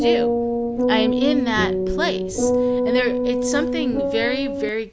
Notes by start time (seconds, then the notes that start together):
0.00 A#3
0.77 B3
1.55 F#3
2.37 B3
3.93 C#4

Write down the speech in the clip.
do. I am in that place, and there it's something very very